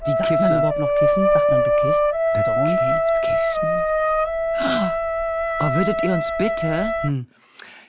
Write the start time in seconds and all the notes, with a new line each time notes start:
0.00 E5
0.69 D5
2.11 E5
3.54 D#5
4.25 E5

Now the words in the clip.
die Sagt Kiffer? man überhaupt noch kiffen? Sagt man bekifft? Stoned? Bekifft, kiffen. Oh, würdet ihr uns bitte, Hm.